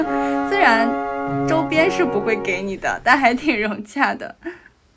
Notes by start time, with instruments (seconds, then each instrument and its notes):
0.00 saxophone C#4 G#4, double bass C#4, flute F5
1.27 double bass C#3
1.74 double bass F#3, saxophone F#4, flute A#4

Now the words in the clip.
虽然周边是不会给你的，但还挺融洽的。